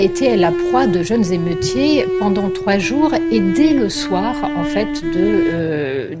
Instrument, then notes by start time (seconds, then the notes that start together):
viola
0.00 F4
1.11 F#4
2.81 E4
3.93 D4
5.02 E4